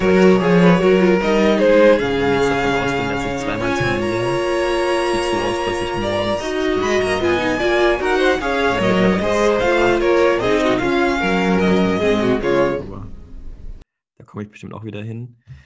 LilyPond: <<
  \new Staff \with { instrumentName = "violin" } { \time 4/4 \tempo 4 = 150 cis''2. dis''4 | c''4 f''2.~ | f''4 gis''4 ais''2~ | ais''1~ |
ais''4 b''8 ais''8 gis''2 | fis''4 f''4 dis''2 | f''4 cis''4 dis''4 f''4~ | f''4 dis''2 cis''4 | }
  \new Staff \with { instrumentName = "violin" } { \time 4/4 ais'4 gis'8 b'8 ais'2 | gis'1 | cis''1~ | cis''2. d''4 |
dis''2. d''4 | ais'8 c''8 cis''2 c''4~ | c''4 ais'4 gis'8 fis'8 f'4 | ais'2 gis'8 fis'8 f'4 | }
  \new Staff \with { instrumentName = "viola" } { \time 4/4 fis'4 gis'4 fis'8 f'8 dis'4~ | dis'4 cis'2.~ | cis'8 dis'8 f'2.~ | f'1 |
fis'2 f'8 dis'8 f'4 | fis'4 gis'4 ais'4 gis'4 | f'2 dis'4 cis'4~ | cis'2 c'4 gis4 | }
  \new Staff \with { instrumentName = "cello" } { \time 4/4 fis4 f4 fis4 g4 | gis4 cis2.~ | cis4 cis'8 c'8 ais2~ | ais1 |
dis'4 gis8 ais8 b4 ais4 | dis'4 cis'4 fis4 gis4 | a4 ais4 c'4 cis'4 | fis2 gis4 cis4 | }
>>